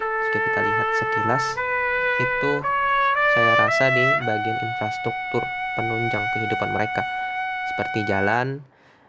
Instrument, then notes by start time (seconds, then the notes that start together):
trumpet
0.00 A4
1.56 B4
2.62 C#5
3.15 D5
3.67 E5
4.20 F#5